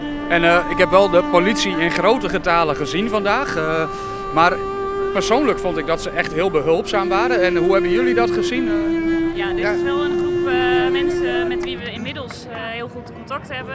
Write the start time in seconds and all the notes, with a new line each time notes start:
0.00 D4
2.45 G4
6.91 F4
8.54 E4
9.34 F4